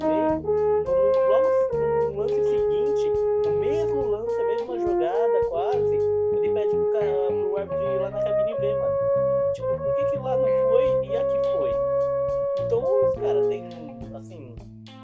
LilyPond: \new Staff \with { instrumentName = "horn" } { \time 4/4 \tempo 4 = 141 dis'4 gis'4 c''2 | ais'4 gis'2.~ | gis'2 ais'4 f'4 | ais'4 gis'2.~ |
gis'2 cis''4 dis''4 | cis''2~ cis''8 c''8 cis''4 | c''2 cis''2~ | cis''2 c''4 gis'4 | }